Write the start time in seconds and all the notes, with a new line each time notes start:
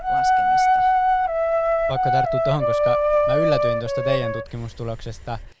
0.00 F#5
1.27 E5
1.93 F#5
2.24 E5
2.58 D5
3.83 C#5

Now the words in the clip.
laskemista. Pakko tarttua tuohon, koska mä yllätyin tuosta teidän tutkimustuloksesta,